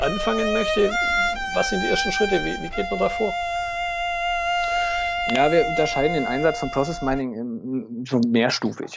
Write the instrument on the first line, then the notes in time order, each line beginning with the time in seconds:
violin
0.02 D#5
0.90 F5
1.35 G5
2.71 F5